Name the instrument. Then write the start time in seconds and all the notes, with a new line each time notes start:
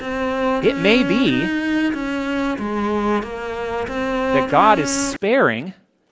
cello
0.00 C4
0.63 C#4
1.28 D#4
1.93 C#4
2.58 G#3
3.22 A#3
3.87 C4
4.49 C#4